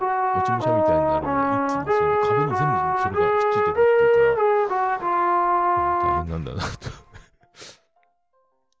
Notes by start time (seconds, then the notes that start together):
0.00 F#4
0.60 D#4
1.24 C#4
1.86 G#4
2.50 F#4
3.13 G#4
3.75 A#4
4.36 G#4
4.69 F#4
5.01 F4